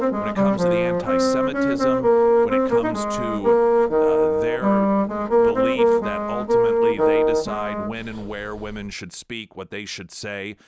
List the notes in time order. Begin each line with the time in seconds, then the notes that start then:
0.00 C4
0.11 G#3
0.35 G3
0.56 F3
1.04 C4
1.52 C#4
1.78 C4
2.02 A#3
2.48 C4
2.69 A#3
2.82 D#4
2.92 G#3
3.43 A#3
3.88 D#3
4.61 G3
5.07 G#3
5.29 A#3
5.54 C4
5.76 A#3
6.00 G#3
6.47 A#3
6.97 D#3
7.45 G#3